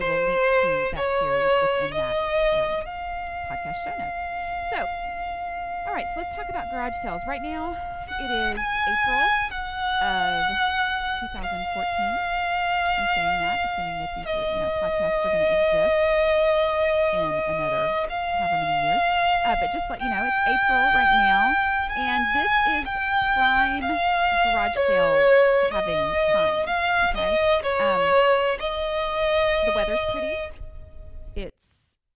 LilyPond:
\new Staff \with { instrumentName = "violin" } { \time 4/4 \tempo 4 = 63 c''4 cis''4 dis''4 f''4~ | f''1~ | f''8 fis''8 gis''4 fis''2 | f''2. dis''4~ |
dis''2. f''4~ | f''4 g''2 gis''4 | g''4 f''4 cis''4 dis''4 | f''8 dis''8 cis''4 dis''2 | }